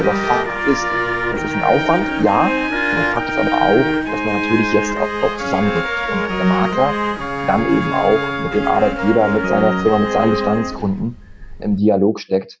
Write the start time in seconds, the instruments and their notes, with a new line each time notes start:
0.00 cello G3 G4, trumpet A#4, oboe D#5
0.25 cello A3
0.45 cello A#3 F4, oboe D5
0.93 cello A#2
1.36 cello D#3 D#4, oboe G5
1.81 cello D#4
2.04 cello C#4
2.24 cello C4, trumpet C5, oboe G#5
2.69 cello D4 F4, trumpet A#4
3.14 cello D#4, oboe G5
3.60 cello D#3
4.05 cello G#3, trumpet C5, oboe G#5
4.95 cello G#4, oboe D#5
5.37 cello C#4, trumpet C#5, oboe F5
5.63 cello C4
5.84 cello A#3 A#4
6.08 cello G#3
6.29 cello F#3, oboe D#5
6.71 cello G#3 G#4, trumpet C5
7.17 cello C#3, trumpet C#5, oboe F5
8.51 cello C#4, trumpet G#4
8.76 cello C4
8.96 cello A#3, trumpet A#4
9.18 cello G#3
9.41 cello F#3, oboe D#5
9.86 cello G#3 C4, trumpet G#4